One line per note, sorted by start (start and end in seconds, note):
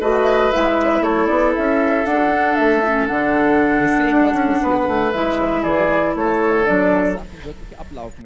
0.00 0.52 A3
0.00 0.51 F#4
0.00 1.03 B4
0.00 0.51 D#5
0.51 1.01 G#3
0.51 2.05 E4
0.51 1.02 E5
1.01 1.27 A3
1.01 4.61 A4
1.01 1.26 C#5
1.26 1.55 B3
1.26 1.52 D5
1.55 2.05 C#4
1.55 2.06 E5
2.05 2.56 D4
2.05 2.83 D4
2.05 2.55 F#5
2.55 3.10 A3
2.55 3.07 E5
2.86 3.07 C#4
3.07 4.10 D3
3.07 5.12 D4
3.07 5.12 F#5
4.10 4.33 D4
4.33 4.59 C#4
4.61 4.87 B3
4.61 5.61 B4
4.87 5.13 A3
5.12 5.64 G#3
5.12 6.64 E4
5.12 5.63 E5
5.61 6.15 E3
5.61 6.13 G#4
5.61 6.14 D5
6.15 6.66 A3
6.15 7.21 A4
6.15 6.66 C#5
6.64 7.20 F#3
6.64 7.16 D4
6.64 7.17 D5